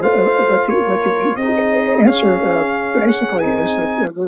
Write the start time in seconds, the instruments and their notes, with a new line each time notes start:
0.00 tuba A3, trombone F4, horn C5, trumpet F5
0.68 tuba A#3, horn A#4, trumpet C#5
1.35 tuba C4, trombone D#4, horn G#4, trumpet D#5
2.04 tuba C#4, trombone C#4, trumpet F5
3.07 trumpet F#5
3.39 tuba C4, trombone D#4, trumpet G#5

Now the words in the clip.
Uh, but, the, but the answer uh, basically is that